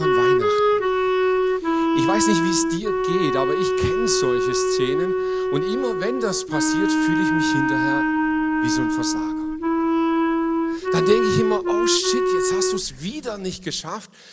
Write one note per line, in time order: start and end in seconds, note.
0.00 0.40 F#4
0.40 0.79 G#4
0.79 1.59 F#4
1.61 2.81 E4
2.81 6.48 F#4
6.48 9.58 D#4
9.58 10.78 E4
10.81 11.61 F#4
11.61 12.00 F4
12.00 12.80 F#4